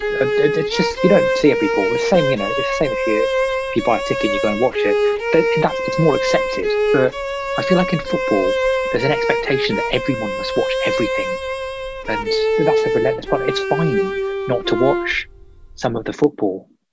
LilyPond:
\new Staff \with { instrumentName = "violin" } { \time 4/4 \tempo 4 = 127 gis'4. ais'8 c''4 ais'4~ | ais'8 c''8 cis''4 c''2 | cis''2 gis'4 ais'4 | c''2 gis'4 cis''4~ |
cis''4 c''2 ais'4 | gis'8 ais'8 c''2.~ | c''4. ais'8 a'2 | g'2. f'4 | }